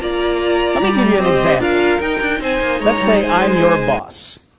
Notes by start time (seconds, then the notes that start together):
0.00 A#3 F4 D5 A#5
0.80 G3 G4
1.18 C4 C5 D#5
1.58 D4 F4 A#4 F5
1.99 D#4 G5
2.20 D4
2.40 C4 C5 G#5
2.61 A#3
2.80 G#3 C#5 A#5
3.01 G3
3.19 G#3 C5 G#5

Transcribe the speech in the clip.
Let me give you an example. Let's say I'm your boss.